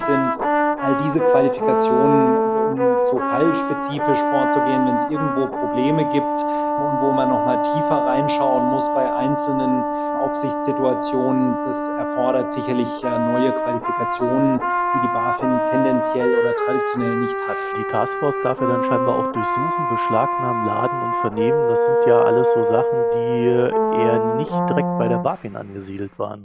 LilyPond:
\new Staff \with { instrumentName = "trombone" } { \time 4/4 \tempo 4 = 76 e'8 d'8 cis'8 b8 a4. b8 | cis'4 d'4. cis'8 d'4~ | d'1~ | d'1~ |
d'8 dis'4 f'8 dis'8 f'4 dis'8~ | dis'8 ais'8 gis'8 g'2 c'8~ | c'8 f'2~ f'8 ais4~ | ais2 a4 f4 | }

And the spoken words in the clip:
sind. All diese Qualifikationen, um so fallspezifisch vorzugehen, wenn es irgendwo Probleme gibt, und wo man nochmal tiefer reinschauen muss bei einzelnen Aufsichtssituationen. Das erfordert sicherlich neue Qualifikationen, die die BaFin tendenziell oder traditionell nicht hat. Die Taskforce darf ja dann scheinbar auch durchsuchen, beschlagnahmen, laden und vernehmen. Das sind ja alles so Sachen, die eher nicht direkt bei der BaFin angesiedelt waren.